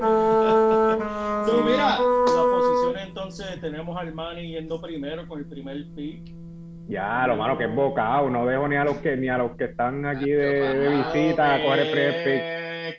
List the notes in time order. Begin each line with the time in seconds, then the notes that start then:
0.00 A3
0.98 G#3
1.95 B3
2.90 E3